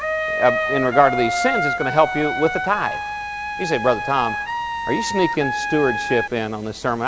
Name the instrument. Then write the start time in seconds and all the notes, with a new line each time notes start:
trumpet
0.00 D#5
0.91 F5
1.79 F#5
2.70 G#5
4.46 A#5
5.39 G#5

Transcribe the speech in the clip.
uh, in regard to these sins, it's going to help you with the tithe. You say, Brother Tom, are you sneaking stewardship in on this sermon?